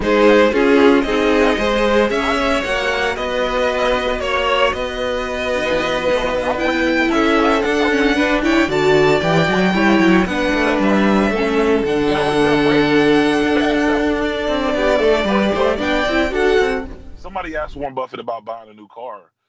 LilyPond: <<
  \new Staff \with { instrumentName = "violin" } { \time 4/4 \tempo 4 = 114 c''4 gis'4 dis''2 | e''4 fis''4 dis''2 | cis''4 dis''2.~ | dis''8 g''4 e''4 fis''4. |
g''8 a''4 g''2 fis''8~ | fis''8 e''2 fis''4.~ | fis''2. d''4~ | d''2 g''4 fis''4 | }
  \new Staff \with { instrumentName = "violin" } { \time 4/4 gis'4 f'4 gis'4 c''4 | cis''2 b'2 | cis''4 b'2.~ | b'4. a'2 b'8 |
cis''8 d''2 cis''4 b'8~ | b'4. a'2~ a'8~ | a'1 | g'8 a'8 b'8 c''8 d''4 a'4 | }
  \new Staff \with { instrumentName = "viola" } { \time 4/4 dis'4 cis'4 dis'4 gis'4~ | gis'4 fis'2.~ | fis'1~ | fis'8 e'2 d'8 cis'8 d'8 |
e'8 fis'4 g'8 fis'8 e'4 d'8~ | d'4. cis'4 d'4.~ | d'1~ | d'4 g'4 d'8 e'8 fis'4 | }
  \new Staff \with { instrumentName = "cello" } { \time 4/4 gis4 cis'4 c'4 gis4 | cis'4 ais4 b2 | ais4 b2.~ | b4. cis'4 d'4.~ |
d'8 d4 e8 fis8 g8 fis8 b8 | a8 g4 a4 d4.~ | d4. d'2 c'8 | b8 a8 g8 a8 b8 c'8 d'8 c'8 | }
>>